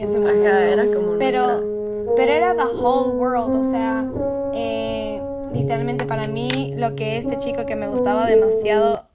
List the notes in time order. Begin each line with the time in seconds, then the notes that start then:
0.00 G#3
2.06 A#3
2.78 B3
3.45 C4
4.15 C#4
5.54 C#3
7.23 C#4
7.92 B3
8.28 A3
8.61 G#3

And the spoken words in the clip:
ese momento. Ajá, era como Pero, nuestra- pero era the whole world, o sea, eh, literalmente para mí lo que este chico que me gustaba demasiado,